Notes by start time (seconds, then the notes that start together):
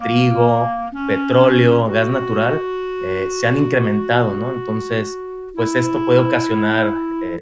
0.00 A#3
0.92 C#4
1.85 F#4
5.54 E4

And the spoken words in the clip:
trigo, petróleo, gas natural, eh, se han incrementado, ¿no? Entonces, pues esto puede ocasionar eh,